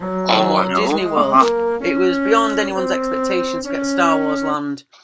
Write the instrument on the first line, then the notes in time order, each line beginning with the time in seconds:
bassoon
0.00 F#3
0.90 G#3
1.39 A#3
1.79 C#4
2.74 C4
3.63 C#4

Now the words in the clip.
Oh, and Walt Disney World. Uh-huh. It was beyond anyone's expectations to get Star Wars land